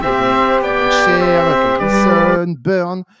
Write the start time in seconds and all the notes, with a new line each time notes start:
0.00 C4 G4 C5 E5
0.60 B3 D5 G5
1.20 C4 C5 E5
1.78 G3 B4 D5